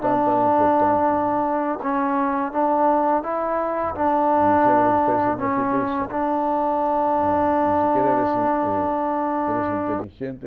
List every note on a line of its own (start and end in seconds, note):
0.00 1.79 D4
1.82 2.52 C#4
2.52 3.23 D4
3.23 3.94 E4
3.94 5.37 D4
5.37 6.09 C#4
6.10 10.03 D4